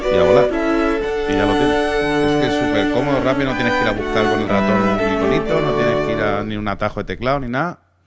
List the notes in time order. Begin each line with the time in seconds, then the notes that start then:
0.00 B3 F#4 B4 D5
0.49 C#4 E4 A4 E5
1.01 D4 F#5
2.01 D3
2.49 D4
2.98 C#4
3.45 B3 B4 G5
3.95 A3 F#4
4.02 F#5
4.46 G3 B4 E5
4.97 A3 C#4 A4
5.21 G4
5.44 D3 A3 F#4 D5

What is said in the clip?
Y a volar. Y ya lo tienes. Es que es súper cómodo, rápido. No tienes que ir a buscar con el ratón un iconito. No tienes que ir a ni un atajo de teclado ni nada.